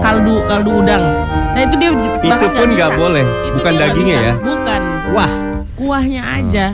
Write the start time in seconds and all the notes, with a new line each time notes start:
0.00 C4 D#4 G4 D#5
0.32 D#4 G#4
0.62 A#3 D4 A#4 F5
1.26 D#4 G5
1.87 A3 C5 F5
2.19 B3 D4 D5
2.51 C4 D#4 D#5
2.81 G4 C5
3.13 F3 G#4 D5
3.76 G3 G4 B4
4.10 F4
4.36 C4 D#4 G4 C5
5.01 G3 D4 A#4